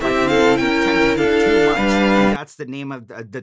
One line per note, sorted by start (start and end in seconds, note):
0.00 0.59 C4
0.00 1.75 E4
0.00 0.30 G4
0.00 0.28 E5
0.28 0.59 A4
0.28 0.56 F5
0.56 1.17 C#4
0.56 1.18 A#4
0.56 1.15 G5
1.17 1.76 D4
1.17 1.75 A4
1.17 2.34 F5
1.75 2.35 G3
1.75 2.34 D4
1.75 2.34 B4